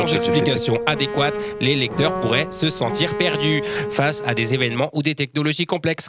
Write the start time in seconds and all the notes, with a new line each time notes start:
0.00 A#3
0.94 G#3
1.94 F#3
2.87 G#3